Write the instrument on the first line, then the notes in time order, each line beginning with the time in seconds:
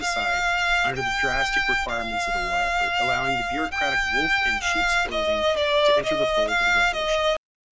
violin
0.00 F5
0.96 G5
1.88 F5
3.71 G5
4.61 F5
5.11 D#5
5.56 D5
6.03 D#5
6.47 F5
6.93 D#5